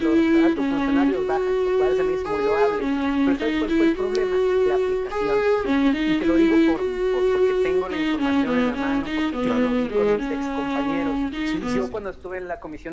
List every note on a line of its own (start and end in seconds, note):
0.00 0.56 E4
0.56 1.13 C#4
1.13 2.25 F#4
2.25 2.80 G#4
2.80 3.37 C#4
3.39 3.67 D#4
3.68 3.95 E4
3.95 5.08 F#4
5.10 5.64 G#4
5.64 5.93 C#4
5.93 6.21 D#4
6.22 6.76 E4
6.76 7.89 F#4
7.90 8.18 D#4
8.18 8.45 C#4
8.45 8.73 B3
8.74 9.02 C#4
9.06 9.32 D#4
9.32 9.89 B3
9.90 10.18 G#3
10.18 11.32 C#4
11.32 11.60 D#4
11.61 11.90 B3